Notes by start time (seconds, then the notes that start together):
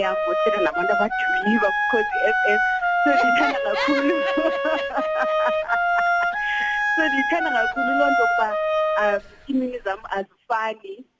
0.00 D#5
0.71 F5
1.08 F#5
1.42 G#5
2.10 F#5
2.80 F5
3.51 C#5
4.93 D#5
5.67 F5
6.32 G#5
7.38 F#5
7.75 F5
8.48 D#5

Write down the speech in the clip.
yam ngothetha nabantu abadumileyo bakukhozi f m. So ndithanda kakhulu. So ndithanda kakhulu loo nto ukuba um iimini zam azifani